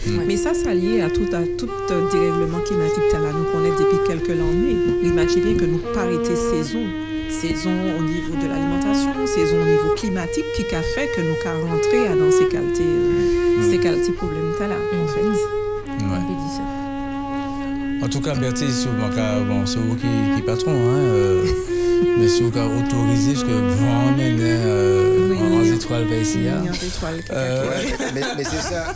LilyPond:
\new Staff \with { instrumentName = "viola" } { \time 4/4 \tempo 4 = 72 f'2 g'4 gis'4 | g'4 f'2 ais4 | dis'2 cis'4 gis'4 | ais'2 gis'8 fis'8 f'4~ |
f'4 gis'2 cis'4~ | cis'2 b2 | cis'8 fis'4. f'4 cis'4 | b8 cis'8 dis'16 e'16 fis'4 e'8 dis'4 | }